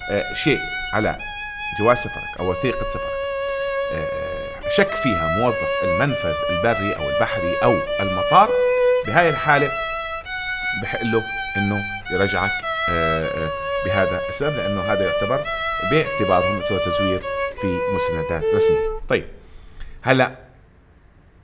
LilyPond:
\new Staff \with { instrumentName = "violin" } { \time 4/4 \tempo 4 = 101 fis''2 gis''2 | cis''2.~ cis''8. d''16~ | d''16 e''4 cis''4 d''4 e''8 d''16~ | d''16 cis''4 d''4 b'4 e''8.~ |
e''4~ e''16 fis''4 g''4.~ g''16~ | g''16 fis''4 e''4 cis''4.~ cis''16~ | cis''16 d''4.~ d''16 e''4 cis''4 | d''4 cis''8 b'4. a'4 | }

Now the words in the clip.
شيء على جواز سفرك أو وثيقة سفرك آه، شك فيها موظف المنفذ البري أو البحري أو المطار بهاي الحالة بحق له إنه يرجعك آه، آه، بهذا السبب لأنه هذا يعتبر باعتبارهم يعتبر تزوير في مستندات رسمية. طيب هلأ